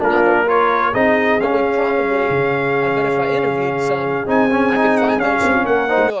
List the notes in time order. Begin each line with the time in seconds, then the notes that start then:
0.00 A#3 D4 F4 A#4
0.43 F4 A#4 C#5
0.91 C4 D#4 G#4 D#5
1.40 C#4 F5
2.30 C#3
4.26 C4 D#4 G#5
4.51 C#4
4.74 D#4
4.97 F#5
5.08 G#5
5.17 C#4 F5
5.43 C4
5.64 A#3 A#4 F#5
5.88 D#4 C5